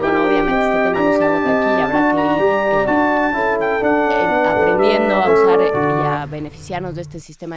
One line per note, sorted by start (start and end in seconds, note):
0.00 0.23 D#4
0.00 1.91 G4
0.00 0.48 A#4
0.00 0.93 G5
0.23 0.46 D4
0.46 0.94 C4
0.46 0.97 D#5
0.93 1.44 D4
0.93 1.42 D5
0.93 1.17 A#5
1.20 2.15 A5
1.42 1.90 C4
1.42 1.89 D#5
1.90 2.37 D4
1.90 2.38 F#4
1.90 3.34 D5
2.16 2.86 A#5
2.37 2.85 G3
2.37 2.86 G4
2.86 3.33 D4
2.86 3.33 F#4
2.86 3.58 A5
3.33 3.80 C#4
3.33 3.80 E4
3.33 4.30 A4
3.60 3.83 G5
3.80 5.23 D4
3.80 4.05 D4
3.80 4.78 F#5
4.06 4.28 C#4
4.28 4.52 B3
4.28 5.23 B4
4.55 4.76 A3
4.76 5.24 G3
4.76 5.50 E5
5.23 5.73 A3
5.23 5.72 C#4
5.23 6.18 A4
5.50 6.22 D5
5.73 6.21 D3
5.73 6.20 F#4